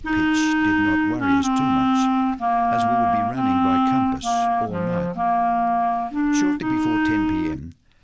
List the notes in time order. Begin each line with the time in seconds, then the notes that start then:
0.03 D#4
1.19 C#4
1.42 C4
2.38 A#3
3.34 C4
4.22 A#3
4.68 F3
5.15 A#3
6.11 D4
6.58 D#4